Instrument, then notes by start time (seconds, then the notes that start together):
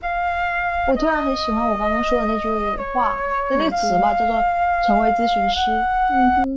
flute
0.02 F5
0.94 D#5
2.77 C#5
3.70 F5
5.54 F#5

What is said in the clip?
我突然很喜欢我刚刚说的那句话，就那个词吧，叫做成为咨询师。嗯哼。